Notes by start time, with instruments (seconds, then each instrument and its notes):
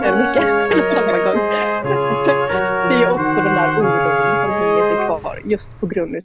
0.00 tuba A#3, trombone C#4, trumpet C#5, clarinet F#5
0.34 tuba G#3, clarinet F5
0.69 tuba F#3, trombone A#4, clarinet D#5
1.34 tuba G#3, trombone G#4, trumpet C5
1.81 tuba C#3, trombone F4, trumpet G#4, clarinet C#5
2.48 tuba F#3, trombone F#4, trumpet A#4
2.82 tuba F3
3.15 tuba D#3, trumpet C5, clarinet F#5
3.79 tuba C#3, trombone G#4, trumpet C#5, clarinet F5
4.46 tuba G#3, clarinet D#5
4.79 trumpet C5
4.97 trombone F#4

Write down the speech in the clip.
är det mycket på samma gång. det är ju också den där oron som hänger sig kvar just på grund